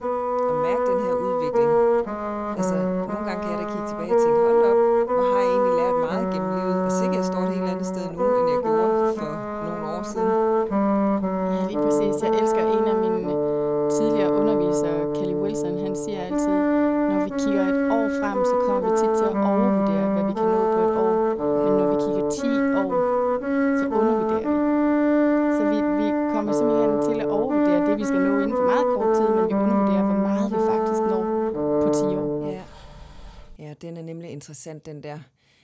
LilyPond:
\new Staff \with { instrumentName = "bassoon" } { \time 4/4 \tempo 4 = 59 b4. ais8 gis8 fis8 gis4 | ais4 b4 fis2 | b8 a8 gis4 a8 g8 fis8 d8 | a4 d2. |
d'4 cis'4 b8 a8 g4 | a4 d4 cis'8 b8 cis'8 a8 | d'2 d4 d'8 cis'8 | b8 a8 g4 a4 d4 | }